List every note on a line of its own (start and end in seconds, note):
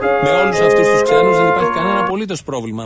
0.00 0.54 C#4
0.00 1.05 G#4
0.00 0.52 C#5
0.00 0.52 F5
0.52 1.06 G#3
0.52 1.57 C5
0.52 1.05 D#5
1.06 1.59 A3
1.06 2.10 F4
1.06 1.59 F5
1.57 2.10 A#3
1.57 2.10 A#4
1.57 2.10 C#5